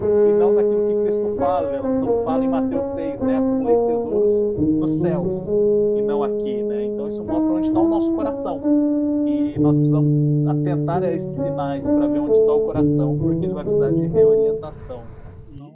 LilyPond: \new Staff \with { instrumentName = "tuba" } { \time 4/4 \tempo 4 = 132 gis2. cis'4 | c'8 ais8 c'4 cis'4 c'4 | ais4 gis4 dis4 f8 fis8 | gis1 |
dis'4 e'4 cis'4 d'4~ | d'4 d2. | fis4 cis'4 d'4 a4 | d4 e8 fis8 gis8 e8 a4 | }